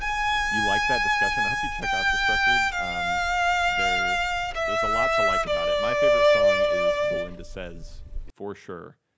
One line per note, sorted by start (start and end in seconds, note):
0.00 1.81 G#5
1.81 2.71 G5
2.71 4.53 F5
4.55 5.45 E5
5.46 7.28 D5